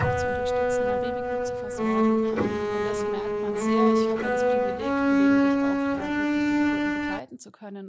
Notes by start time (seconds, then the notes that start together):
0.00 B3
1.77 A3
2.39 G#3
3.59 A3
4.22 B3
4.79 C#4
5.99 D4